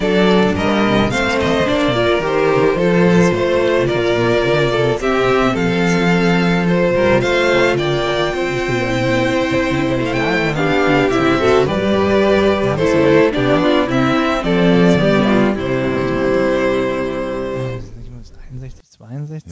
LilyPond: <<
  \new Staff \with { instrumentName = "violin" } { \time 4/4 \tempo 4 = 108 d''4 dis''4 f''8 dis''8 d''4 | c''2. d''4~ | d''4 e''4 f''2 | c''4 f''4 g''2~ |
g''2 f''16 g''8. f''4 | e''4 d''2 c''4 | d''4 e''4 d''2 | c''1 | }
  \new Staff \with { instrumentName = "violin" } { \time 4/4 a'4 ais'4 c''4. ais'8~ | ais'4 a'4 c''4 ais'4~ | ais'8 a'8 g'4 a'2~ | a'8 ais'8 c''4 d''4 c''4~ |
c''2. g'4~ | g'8 a'8 b'2 a'4 | g'8 f'8 e'4 a'4 g'8 f'8 | e'1 | }
  \new Staff \with { instrumentName = "viola" } { \time 4/4 d'2 c'4 d'8 f'8 | g'4 f'2.~ | f'4 c'2. | f'1 |
e'2. d'4 | e'8 fis'8 g'2 e'4 | d'4 c'2 b4 | g1 | }
  \new Staff \with { instrumentName = "cello" } { \time 4/4 fis4 g4 a4 ais4 | dis4 f4 a4 ais4~ | ais4 c'4 f2~ | f8 g8 a4 ais4 c'4~ |
c'2 a4 b4 | c'4 g2 a4 | b4 c'4 f4 g4 | c1 | }
>>